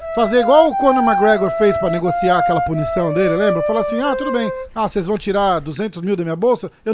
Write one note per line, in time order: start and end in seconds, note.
0.00 0.34 E5
0.35 0.68 F5
0.70 1.33 G5
1.33 2.00 E5
2.02 2.70 F5
2.71 3.02 E5
3.02 4.02 D5
4.02 4.69 C5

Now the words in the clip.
fazer igual o Conor McGregor fez para negociar aquela punição dele, lembra? Falar assim: ah, tudo bem, ah, vocês vão tirar 200 mil da minha bolsa, eu